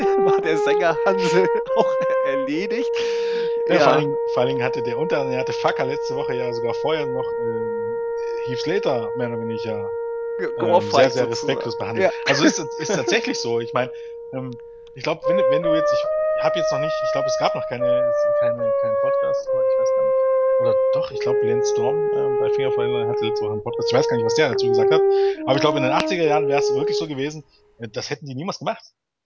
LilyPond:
\new Staff \with { instrumentName = "horn" } { \time 4/4 \tempo 4 = 71 g'8 gis'8 ais'4 c''4 ais'4~ | ais'1~ | ais'1~ | ais'1~ |
ais'2 c''8 d''8 dis''4~ | dis''4 d''4 cis''4 c''4~ | c''4 gis'2. | ais'4 g'4 dis'4 gis'4 | }